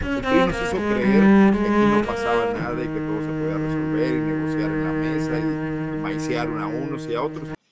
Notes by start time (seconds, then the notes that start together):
0.02 C#4
0.23 C4
0.50 A#3
0.76 G#3
1.03 G3
1.53 G#3
2.04 A#3
2.59 D#3